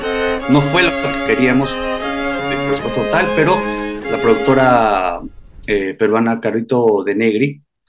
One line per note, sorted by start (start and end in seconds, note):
0.00 0.40 C4
0.00 0.40 A4
0.00 0.38 D#5
0.00 0.40 F#5
0.38 1.60 C#4
0.38 3.60 G#4
0.38 1.58 C#5
0.38 1.62 F5
1.62 2.01 C4
1.62 2.22 D#5
1.62 2.02 D#5
2.01 2.39 C#4
2.01 2.80 F5
2.24 2.32 C#5
2.32 2.42 C5
2.39 2.79 C#3
2.39 2.82 C#5
2.80 4.01 G#3
2.80 4.01 C5
2.80 3.19 D#5
3.19 3.99 G#5
3.60 4.00 D#4
4.01 4.82 C#4
4.01 4.83 C#4
4.01 4.81 G#4
4.01 4.83 F5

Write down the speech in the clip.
no fue lo que queríamos eh, de presupuesto total, pero la productora eh, peruana Carito de Negri,